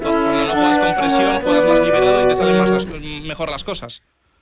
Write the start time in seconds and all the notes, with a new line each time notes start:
0.00 C#4 E4 A4 E5
0.46 D4 F#5
0.72 B4
0.95 A#3 C#4 C#5
1.41 B3 D4 B4 D5
1.64 E4
1.89 B2 F#4
2.35 F#3 A#4 C#5